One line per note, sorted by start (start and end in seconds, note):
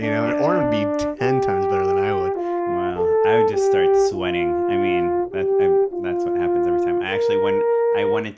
0.01 1.18 D4
1.18 2.35 G4
2.35 2.94 F4
2.96 3.52 A4
3.52 4.11 G4
4.13 5.30 F4
5.31 5.90 G4
5.91 7.07 F4
7.07 8.25 A#4